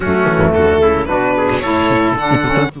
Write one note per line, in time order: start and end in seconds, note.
0.00 0.28 F#3
0.00 1.07 A3
0.00 0.52 C#4
0.00 0.52 F#4
0.28 0.55 E3
0.52 0.80 D3
0.52 0.81 F#4
0.52 1.05 A4
0.80 1.07 C#3
0.80 1.08 E4
1.05 1.63 B2
1.05 1.61 D4
1.05 1.36 F#4
1.05 1.59 B4
1.37 1.62 G#4
1.59 2.14 A2
1.59 2.17 E4
1.59 2.69 A4
1.59 2.13 C#5
2.14 2.68 D3
2.14 2.44 D4
2.14 2.69 F#5
2.44 2.69 C#4